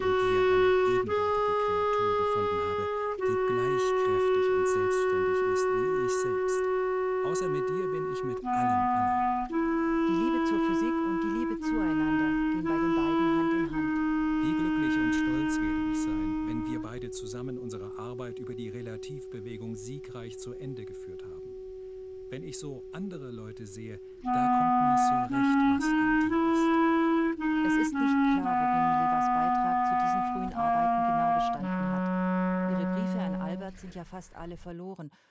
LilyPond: \new Staff \with { instrumentName = "clarinet" } { \time 4/4 \tempo 4 = 57 fis'4 gis'2 fis'4~ | fis'1 | b4 e'2 dis'4 | e'4 dis'2. |
fis'1~ | fis'2. b4 | cis'8 dis'8 e'4 dis'8 cis'8 b4~ | b4 ais4 fis2 | }